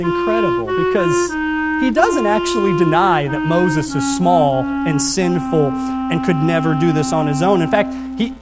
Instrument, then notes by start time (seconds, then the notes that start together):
clarinet
0.01 F4
0.65 F#4
0.96 F4
1.28 D#4
1.93 F4
3.25 D#4
3.87 C#4
4.19 C4
4.48 C#4
5.18 C4